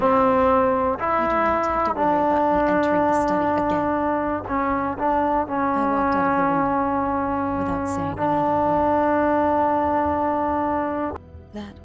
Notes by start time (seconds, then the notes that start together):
0.00 C4
0.99 E4
1.95 D4
4.48 C#4
4.98 D4
5.47 C#4
8.17 D4